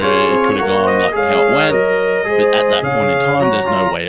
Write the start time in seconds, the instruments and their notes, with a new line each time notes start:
0.00 tuba C#4, trombone F4, horn G#4, trumpet C#5
0.28 tuba C4
0.57 tuba A#3, trombone F#4, horn A#4
0.81 horn C5, trumpet D#5
1.11 tuba G#3, trombone G#4, horn C#5, trumpet F5
1.67 tuba F#3, trombone A#4, trumpet D#5
2.23 tuba G#3, trombone G#4, horn C5
2.81 tuba C#3, horn C#5, trumpet F5
3.39 tuba F#3, trombone F#4, trumpet A#5
3.65 trombone F4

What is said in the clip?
it could have gone like how it went. But at that point in time there's no way